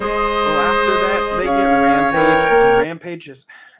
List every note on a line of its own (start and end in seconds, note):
0.00 1.41 G#3
0.00 2.13 G#4
0.00 1.41 C5
0.00 1.42 D#5
1.42 2.13 C#4
1.42 2.84 C#5
1.42 2.11 F5
2.11 2.49 E3
2.11 2.84 A#4
2.11 2.82 G5
2.49 2.84 A#3